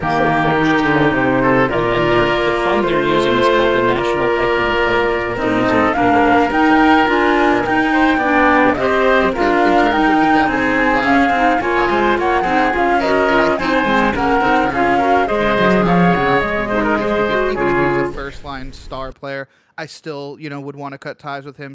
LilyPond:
<<
  \new Staff \with { instrumentName = "flute" } { \time 4/4 \tempo 4 = 106 ais'2 c''4 d''4~ | d''4 c''2 d''4~ | d''4. dis''4 f''4 g''8~ | g''8 gis''4 g''2 dis''8~ |
dis''8 f''4 g''4 gis''4 f''8~ | f''8 gis''4 fis''4 f''8 dis''4 | gis''4 fis''4 f''4 dis''4 | f''8 fis''8 dis''2 cis''4 | }
  \new Staff \with { instrumentName = "oboe" } { \time 4/4 g'2~ g'8 a'8 ais'4~ | ais'4 c''2 ais'4~ | ais'2 a'8 ais'4.~ | ais'2 c''8 d''4 c''8~ |
c''8 ais'2 gis'4.~ | gis'8 cis''8 c''8 cis''8 gis'4 ais'4 | c''4 ais'4 gis'8 ais'8 c''4 | cis''4. c''16 ais'16 c''4 gis'4 | }
  \new Staff \with { instrumentName = "clarinet" } { \time 4/4 ais4 dis'2 f'4~ | f'1~ | f'4. dis'4 d'4 dis'8~ | dis'8 f'4 dis'4 d'4 g'8~ |
g'8 f'4 dis'2 cis'8 | dis'8 f'4. dis'8 f'8 fis'8 f'8 | dis'8 c'8 cis'8 dis'8 f'8 fis'8 gis'4~ | gis'4. dis'8 gis'8 fis'8 f'4 | }
  \new Staff \with { instrumentName = "cello" } { \time 4/4 dis4. d8 c4 ais,4 | ais4 a2 ais4~ | ais4. c'4 ais4 dis'8~ | dis'8 d'4 dis'4 b4 c'8~ |
c'8 d'4 dis'4 c'4 cis'8 | c'8 ais8 gis8 ais8 c'8 cis'4. | c'8 gis8 ais8 c'8 cis'4 gis8 fis8 | f8 cis8 gis2 cis4 | }
>>